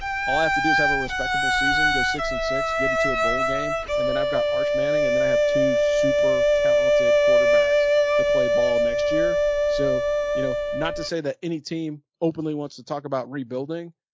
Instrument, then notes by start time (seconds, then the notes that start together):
violin
0.00 G5
1.08 F#5
2.18 E5
3.87 D5